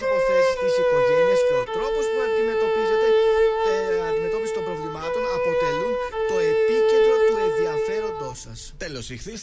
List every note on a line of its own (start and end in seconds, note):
0.00 0.56 C5
0.56 1.66 B4
1.66 4.99 A4
5.02 6.11 B4
6.11 8.33 A4